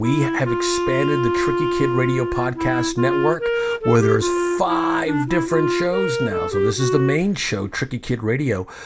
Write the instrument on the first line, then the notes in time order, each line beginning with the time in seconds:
clarinet
0.00 E4
0.43 F4
2.55 E4
2.94 F4
3.38 A#4
3.80 A4
3.99 G4
4.18 F4
4.65 E4
5.04 D4
5.27 E4
5.47 F4
5.89 A#4
6.30 A4
6.51 G4
6.75 F#4